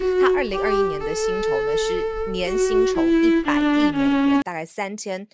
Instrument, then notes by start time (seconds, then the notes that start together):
viola
0.00 F#4
0.52 G4
1.00 A4
2.46 F#4
2.95 E4
3.45 D4
3.93 C#4